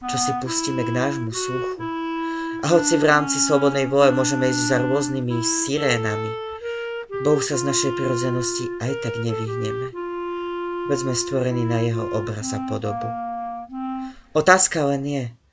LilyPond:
\new Staff \with { instrumentName = "clarinet" } { \time 4/4 \tempo 4 = 136 b4 e'2 fis'4 | e'2 d'4 cis'4~ | cis'4 d'2. | e'4 a'2 ais'4 |
g'4 f'2. | ais'4 a'8 g'4 f'4.~ | f'2 e'4 f'4 | c'4 ais2 c'4 | }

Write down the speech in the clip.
čo si pustíme k nášmu sluchu. A hoci v rámci slobodnej vole môžeme ísť za rôznymi sirénami, Bohu sa z našej prirodzenosti aj tak nevyhneme. Veď sme stvorení na jeho obraz a podobu. Otázka len je,